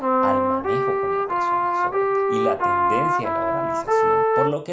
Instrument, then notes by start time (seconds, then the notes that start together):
trombone
0.00 C4
0.63 G4
1.28 F4
1.91 G4
2.60 F4
3.23 E4
3.87 A4